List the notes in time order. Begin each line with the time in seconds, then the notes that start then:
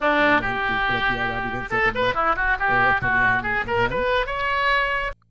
0.01 D4
0.41 G4
1.70 A4
1.94 B4
2.14 E4
2.36 F#4
2.59 G4
3.01 F#4
3.42 G#4
3.67 A#4
3.90 B4
4.26 C#5